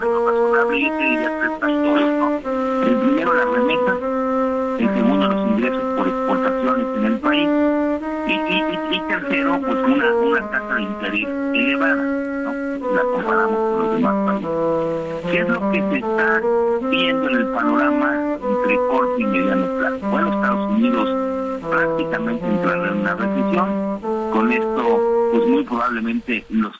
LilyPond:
\new Staff \with { instrumentName = "bassoon" } { \time 4/4 \tempo 4 = 75 ais4 dis'4 d'4 c'4 | b4 c'4 g4 c'4~ | c'4 d'4 dis'4. cis'8 | c'8 ais8 gis4 cis'2 |
b8 a4 g8 e4 f8 g8 | a8 ais8 c'4 d'4 b4 | c'4 g4 c'4 e4 | f4 g4 a4 ais4 | }